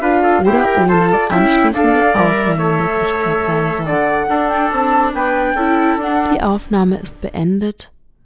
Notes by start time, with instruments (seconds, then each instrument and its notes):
0.00 bassoon D4, viola F4, trumpet B4, flute F5
0.22 trumpet A4
0.44 bassoon E4, trumpet G4, viola C5, flute G5
0.63 viola A#4
0.87 bassoon F4, viola A4, trumpet C5, flute A5
1.12 trumpet D5
1.29 bassoon C#4, viola E4, trumpet E5, flute G5
1.73 bassoon D4, viola A4, trumpet D5, flute F5
2.13 bassoon G3, viola A#4, flute E5
2.56 bassoon A3, viola A4, trumpet C#5
3.85 bassoon D3, trumpet D5, flute F#5
4.28 bassoon D4, viola D4, trumpet A4
4.49 flute G5
4.70 bassoon C4, flute A5
5.12 bassoon B3, trumpet B4, flute G5
5.53 bassoon C#4, viola E4, trumpet A4
5.96 bassoon D4, viola D4, flute F#5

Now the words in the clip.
oder ohne anschließende Aufnahmemöglichkeit sein soll. Die Aufnahme ist beendet